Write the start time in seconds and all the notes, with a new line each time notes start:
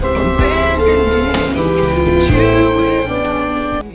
0.00 C4 G4 C5 E5
0.76 A3 A4 F5
1.54 E3 G4 B4 G5
1.92 F4
2.31 A3 E4 C5
3.05 B3 D4 D5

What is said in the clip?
on bended knee that you will always be.